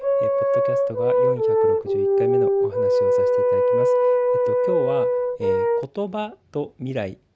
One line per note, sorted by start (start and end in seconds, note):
0.00 0.90 C#5
0.93 1.36 B4
1.36 1.81 A4
1.85 2.72 G4
2.72 5.40 B4
5.40 5.83 A#4